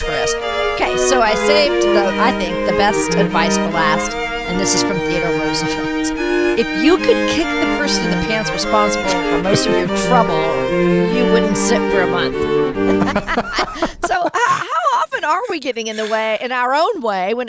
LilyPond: <<
  \new Staff \with { instrumentName = "violin" } { \time 4/4 \tempo 4 = 146 f''8 dis''8 f''4 dis''4 f''4 | d''4 dis''4 c''4 ais'4 | dis''4 f''2. | g''2. gis''4 |
g''4 gis''4 f''4 g''4~ | g''4 f''2 dis''4 | d''4 c''2 d''4 | ais'2 a'4 g'4 | }
  \new Staff \with { instrumentName = "violin" } { \time 4/4 dis''4 d''4 dis''4 b'4 | ais'2~ ais'8 gis'8 g'8 gis'8 | ais'4 c''4 ais'2~ | ais'1~ |
ais'4 c''4 ais'2~ | ais'8 c''16 d''16 c''4 ais'8 gis'8 g'8 a'8 | ais'2~ ais'8 a'4. | g'2 fis'4 d'4 | }
  \new Staff \with { instrumentName = "viola" } { \time 4/4 ais'4 gis'4 fis'4 gis'4 | f'4 dis'2.~ | dis'2. d'4 | dis'2. f'4 |
dis'2 d'4 dis'4~ | dis'2 d'4 dis'8 f'8 | g'2 f'4 d'4~ | d'4 dis'8 c'8 a8 ais16 c'16 ais4 | }
  \new Staff \with { instrumentName = "cello" } { \time 4/4 ais2 b4 gis4 | ais8 gis8 g4 gis4 dis8 f8 | g4 gis4 ais4 ais,4 | dis2 dis'4 d'4 |
dis'4 gis4 ais8 gis8 g8 f8 | dis4 gis4 ais4 c'4 | g8 f8 dis8 c8 f4 fis4 | g4 c4 d4 g,4 | }
>>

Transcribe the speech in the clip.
for us. Okay, so I saved the, I think, the best advice for last, and this is from Theodore Roosevelt. If you could kick the person in the pants responsible for most of your trouble, you wouldn't sit for a month. so how, how often are we getting in the way in our own way when